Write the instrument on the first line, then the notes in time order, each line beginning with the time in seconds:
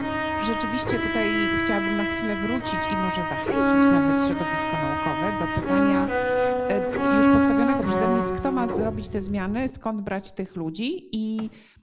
double bass
0.00 D#4
0.89 E4
2.60 D#4
3.49 C#4
4.32 D#4
5.63 C#4
6.07 B3
6.96 C#4
7.83 F#3